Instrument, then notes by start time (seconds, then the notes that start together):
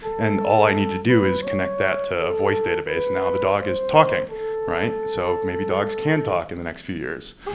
horn
0.02 A4
1.07 B4
1.41 C#5
2.15 A4
2.86 B4
3.58 C5
4.29 A4